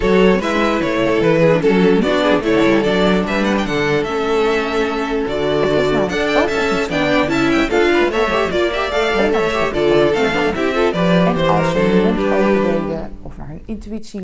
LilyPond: <<
  \new Staff \with { instrumentName = "violin" } { \time 4/4 \tempo 4 = 148 cis''4 e''4 cis''4 b'4 | a'4 d''4 cis''4 d''4 | e''8 fis''16 g''16 fis''4 e''2~ | e''4 d''2 fis''8 g''8 |
a''4 g''4 a''8 g''8 f''4 | e''4 d''8 e''8 f''4 e''4 | d''4 f''4 e''4 d''4 | c''2 b'2 | }
  \new Staff \with { instrumentName = "violin" } { \time 4/4 a'4 b'4. a'4 gis'8 | a'4 fis'8 gis'8 a'2 | b'4 a'2.~ | a'2. d''4 |
e''4 d''4 e''4 a'8 b'8 | cis''4 d''2 cis''4 | a'2 g'8 a'8 b'4 | c''8 ais'8 a'4 g'2 | }
  \new Staff \with { instrumentName = "viola" } { \time 4/4 fis'4 e'2~ e'8. d'16 | cis'4 d'4 e'4 d'4~ | d'2 cis'2~ | cis'4 fis'2 a'4~ |
a'4 d'4 e'4 f'4 | a'8 g'8 f'8 g'8 a'4. g'8 | f'4 c'8 d'8 e'8 f'8 g'4~ | g'4 d'2. | }
  \new Staff \with { instrumentName = "cello" } { \time 4/4 fis4 gis4 a4 e4 | fis4 b4 a8 g8 fis4 | g4 d4 a2~ | a4 d2 d'4 |
cis'4 b4 cis'4 d'4 | a4 ais4 a8 g8 a4 | d4 a8 b16 a16 c'4 f4 | e4 fis4 g2 | }
>>